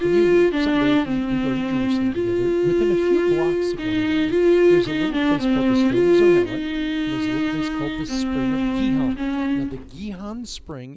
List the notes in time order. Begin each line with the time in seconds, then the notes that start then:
0.00 F4
0.52 D4
1.05 C4
2.14 F4
3.78 D#4
4.30 F4
4.86 D#4
5.13 D4
5.38 C4
5.92 F4
6.45 D#4
8.07 C4
9.16 C#4